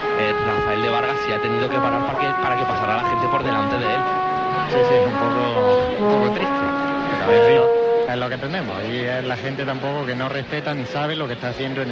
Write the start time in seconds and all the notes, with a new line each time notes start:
0.00 G#4
1.69 C#4
2.16 F#4
3.00 F4
3.44 C#4
3.83 F#4
4.70 B3
5.10 C#4
5.53 B3
5.96 G#3
6.40 C#4
7.24 A#3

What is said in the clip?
Eh, Rafael de Vargas sí ha tenido que parar para que, para que pasara la gente por delante de él. Sí, sí, un poco, un poco triste. Pero En fin. Es lo que tenemos. Y es la gente tampoco que no respeta ni sabe lo que está haciendo en